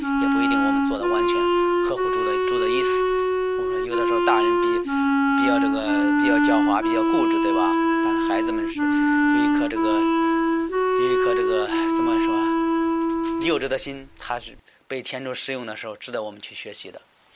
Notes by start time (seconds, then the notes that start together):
0.00 C#4
0.99 F4
1.93 F#4
3.88 F4
4.84 C#4
5.83 D4
6.79 E4
8.74 D4
9.72 E4
10.68 F#4
11.66 E4